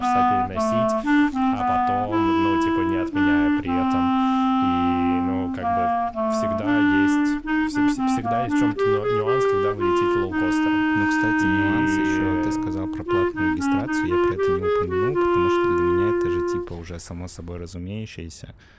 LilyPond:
\new Staff \with { instrumentName = "clarinet" } { \time 4/4 \tempo 4 = 115 b4 a4 d'8 c'8 b4 | e'2 d'4 c'4~ | c'2~ c'8. ais4 a16~ | a8. d'4. dis'8 d'8 c'8 ais16~ |
ais16 d'8 g'8 gis'8 g'4 f'4 dis'16~ | dis'1~ | dis'4 f'8 dis'8 cis'8 dis'8 f'8 g'8 | gis'8 fis'8 f'2. | }